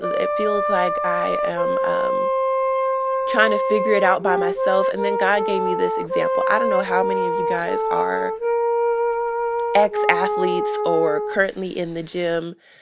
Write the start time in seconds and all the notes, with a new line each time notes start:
0.00 D5
1.54 C5
4.18 G4
4.54 C5
4.93 A#4
5.30 A4
6.09 C5
6.84 A#4
7.62 A4
8.38 A#4
9.88 G#4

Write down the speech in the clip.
It feels like I am um, trying to figure it out by myself. And then God gave me this example. I don't know how many of you guys are ex athletes or currently in the gym.